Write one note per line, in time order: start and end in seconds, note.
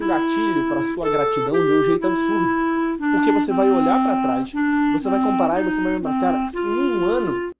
0.00 0.98 E4
1.02 1.51 A4
1.51 1.99 G4
1.99 2.99 E4
2.99 3.47 D4
3.47 4.47 C4
4.53 5.01 D4
5.01 5.51 C4
5.51 6.01 D#4
6.01 6.51 C4
6.53 7.52 F4